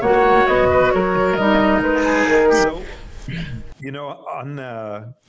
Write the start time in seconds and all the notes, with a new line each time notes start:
0.00 A#3 F#4 C#5 F#5
0.46 B3 D#5
0.70 B4
0.91 F#3 A#4 C#5
1.35 G3 D#4 D#5
1.81 G#3 B4
2.05 G#4
2.26 D#3 A#4
2.48 G4